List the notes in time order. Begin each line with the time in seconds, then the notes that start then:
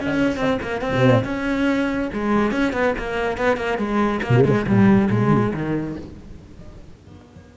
0.00 C#4
0.37 C4
0.62 A#3
0.81 C4
1.24 C#4
2.13 G#3
2.51 C#4
2.72 B3
2.98 A#3
3.37 B3
3.56 A#3
3.78 G#3
4.22 A#3
4.44 G#3
4.66 G3
5.10 G#3
5.53 D#3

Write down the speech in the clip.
Kan resah ya. iya gue resah apa lagi?